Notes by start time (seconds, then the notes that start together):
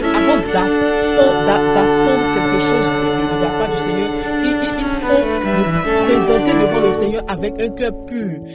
0.00 C#4 E4 A4 E5
0.45 D4 F#5
1.29 D3
4.21 D4
4.81 C#4
5.01 B3 B4
5.20 A3
5.43 G3 E5
5.63 E3
5.83 A3 C#4 A4
6.08 G4
6.27 D3 D4 D5
6.45 E4
6.69 A3 F#4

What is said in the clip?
Avant d'attendre quelque chose de, la part du Seigneur, il, il, faut nous présenter devant le Seigneur avec un cœur pur.